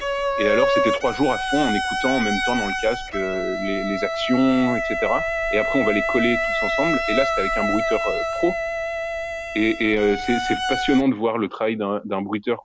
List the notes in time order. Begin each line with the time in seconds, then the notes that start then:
0.00 C#5
1.00 F#5
3.12 E5
9.97 F#5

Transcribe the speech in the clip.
Et alors, c'était trois jours à fond en écoutant en même temps dans le casque euh, les, les actions, etc. Et après, on va les coller tous ensemble. Et là, c'était avec un bruiteur euh, pro. Et, et euh, c'est passionnant de voir le travail d'un bruiteur.